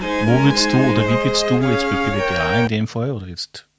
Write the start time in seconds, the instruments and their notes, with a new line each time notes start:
0.00 cello G#3, viola D#4, violin C5 G#5
0.26 viola C#4, violin A#4
0.52 viola D#4, violin C5
1.05 viola G#4, violin D#5
1.59 cello C#4, violin C#5 F5
2.16 cello A#3, viola A#4, violin G5